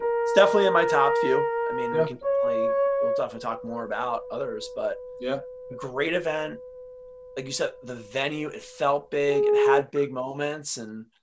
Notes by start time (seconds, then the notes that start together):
0.00 A#4
2.21 C#5
3.25 B4
9.27 G#4